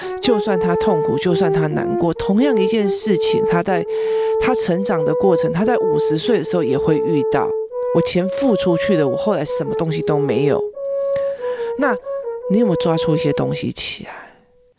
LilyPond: \new Staff \with { instrumentName = "horn" } { \time 4/4 \tempo 4 = 140 fis'8 gis'8 a'2 g'4 | f'4 ais'8 a'4 g'8 a'4~ | a'8 gis'8 a'2 b'4~ | b'4 a'4. gis'8 a'4~ |
a'2 b'4 cis''4~ | cis''2 b'8 a'8 gis'4~ | gis'4 cis''4. b'8 ais'8 b'8 | cis''8 ais'8 b'2. | }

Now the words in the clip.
就算他痛苦，就算他难过，同样一件事情，他在他成长的过程，他在五十岁的时候也会遇到。我钱付出去的，我后来什么东西都没有。那你有没有抓出一些东西起来？